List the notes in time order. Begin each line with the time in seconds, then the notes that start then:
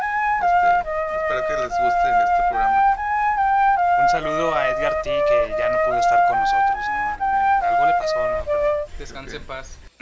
0.00 G#5
0.41 F5
0.83 D#5
1.69 F5
2.52 G5
2.96 G#5
3.37 G5
3.76 F5
4.20 D#5
5.05 D5
5.49 D#5
5.90 F5
6.32 G5
6.74 G#5
7.19 G5
7.61 F5
8.00 D#5
8.45 D5